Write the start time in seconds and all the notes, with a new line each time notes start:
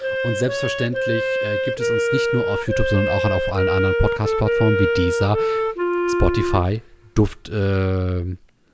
0.00 C5
0.47 C#5
0.92 C5
1.77 A#4
2.67 C5
3.54 A#4
4.21 A4
4.43 A#4
5.30 A4
5.75 F4